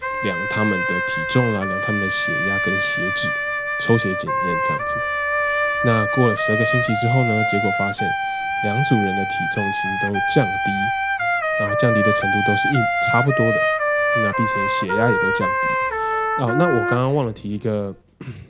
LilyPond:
\new Staff \with { instrumentName = "trumpet" } { \time 4/4 \tempo 4 = 113 c''2. d''4~ | d''1 | c''4 d''2. | dis''4 f''2 g''4~ |
g''2 gis''4 g''4~ | g''4 f''8 dis''8 d''4 g''4 | f''4 dis''4 d''4 c''4 | ais'4 c''4 a'4 f'4 | }